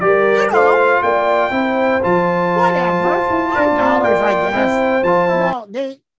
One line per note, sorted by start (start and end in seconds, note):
0.00 0.50 G3
0.00 0.51 G4
0.00 0.52 A#4
0.00 0.50 D5
0.50 1.00 A3
0.50 1.50 F4
0.50 1.02 C5
0.50 1.02 F5
1.02 1.50 A#3
1.02 1.53 D5
1.02 2.02 G5
1.50 2.00 C4
1.50 2.00 E4
1.50 3.53 C5
2.02 3.03 F3
2.02 4.52 F4
2.02 4.03 A5
3.03 3.28 F4
3.29 3.54 E4
3.53 3.78 D4
3.53 4.53 D5
3.78 4.03 C4
4.03 4.54 A#3
4.03 5.03 G5
4.52 5.03 C4
4.52 5.02 E4
4.52 5.53 C5
5.03 5.53 F3
5.03 5.28 F4
5.03 5.53 A5
5.28 5.53 E4